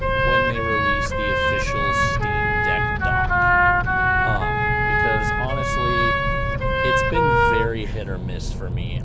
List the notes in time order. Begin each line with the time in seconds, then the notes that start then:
0.00 C5
0.53 C#5
1.10 C5
1.65 C#5
2.19 G#4
2.99 F#4
3.28 F4
3.85 F#4
4.39 G#4
5.48 C#5
6.59 C5
7.13 A#4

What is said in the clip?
when they release the official Steam Deck dock. Um, because honestly, it's been very hit or miss for me.